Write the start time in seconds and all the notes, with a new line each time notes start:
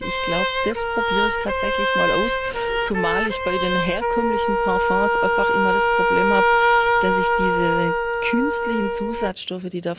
0.01 C5
0.74 A#4
1.47 C5
2.53 A#4
2.93 A4
3.29 C5
4.00 A#4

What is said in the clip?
Ich glaube, das probiere ich tatsächlich mal aus, zumal ich bei den herkömmlichen Parfums einfach immer das Problem habe, dass ich diese künstlichen Zusatzstoffe, die da mhm.